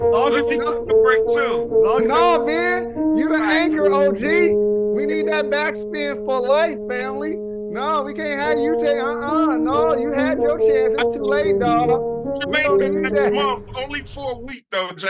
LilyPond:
\new Staff \with { instrumentName = "tuba" } { \time 4/4 \tempo 4 = 142 ais2 a4 ais4 | a4 ais2 dis'4~ | dis'4 g4 gis2~ | gis1~ |
gis1 | ais2 dis'4 ais4 | c'8 ais8 a4 ais8 gis8 g8 dis8 | ais4 cis'4 g4 gis4 | }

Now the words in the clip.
Long as he took a break too. Long no, man, you the anchor, OG. We need that backspin for life, family. No, we can't have you take. Uh uh-uh, uh No, you had your chance. It's too late, dog. We don't need next that. month, only for a week though, Jay.